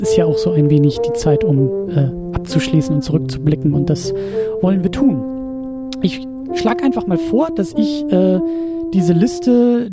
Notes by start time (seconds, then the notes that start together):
0.01 A3
0.94 A#3
1.22 A3
1.55 G3
1.87 F3
2.49 C4
3.09 C3
3.71 F3
4.03 G3
4.31 A3
4.64 F3
4.92 C4
6.49 F4
7.09 E4
7.73 D4
8.34 E4
8.96 F4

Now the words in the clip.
ist ja auch so ein wenig die Zeit, um äh, abzuschließen und zurückzublicken und das wollen wir tun. Ich schlag einfach mal vor, dass ich äh, diese Liste,